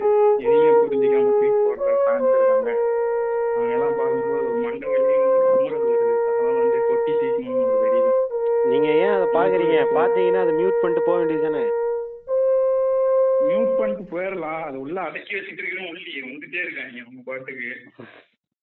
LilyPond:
\new Staff \with { instrumentName = "horn" } { \time 4/4 \tempo 4 = 137 gis'4 ais'4 gis'2 | cis''4 c''4 ais'2~ | ais'2. c''4~ | c''4 ais'2.~ |
ais'4 c''2 ais'4~ | ais'1~ | ais'1 | c''1 | }